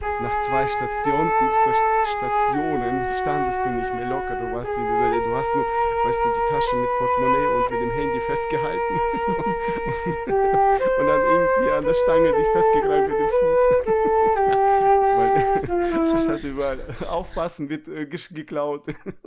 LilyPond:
\new Staff \with { instrumentName = "flute" } { \time 4/4 \tempo 4 = 117 gis'2 a'2 | gis'4 fis'2.~ | fis'4 gis'4 ais'2~ | ais'4 b'2 ais'4~ |
ais'1 | g'4 c''2 b'4 | a'4 g'8 a'8 b'4 a'4 | g'2~ g'8 f'8 e'4 | }